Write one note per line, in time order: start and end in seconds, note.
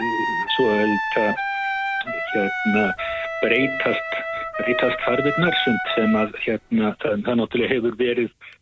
0.00 0.45 A#5
0.46 1.36 A5
1.36 2.04 G5
2.05 2.27 E5
2.27 2.95 F#5
2.97 4.53 E5
4.53 4.98 D#5
5.01 5.43 E5
5.43 5.85 F#5
5.85 6.30 E5